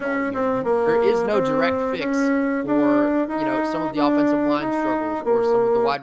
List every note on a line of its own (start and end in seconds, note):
0.00 0.33 C#4
0.33 0.64 C4
0.64 1.30 A#3
1.32 1.98 C4
1.98 2.64 C#4
2.66 3.28 D4
3.28 3.94 D#4
3.94 4.59 D4
4.59 5.24 D#4
5.24 5.90 A#3